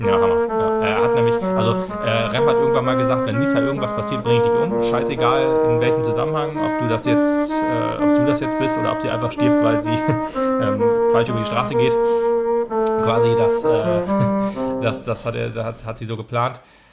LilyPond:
\new Staff \with { instrumentName = "bassoon" } { \time 4/4 \tempo 4 = 128 ais4 a4 ais4 fis4 | gis4 ais4 c'4 cis'4 | gis4 ais4 ais,4 dis4~ | dis2 dis'4 d'4 |
dis'4 d'4 dis'2 | d'4 dis'4 c'4 ais4 | gis4 ais2 a4 | ais4 dis8 f8 g4 c4 | }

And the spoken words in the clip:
ja, Hammer. Ja, er hat nämlich, also äh, Rem hat irgendwann mal gesagt, wenn Misa irgendwas passiert, bringe ich dich um. Scheißegal in welchem Zusammenhang, ob du das jetzt, äh, ob du das jetzt bist oder ob sie einfach stirbt, weil sie ähm, falsch über die Straße geht. Quasi das, äh, das, das hat er, das hat, hat sie so geplant.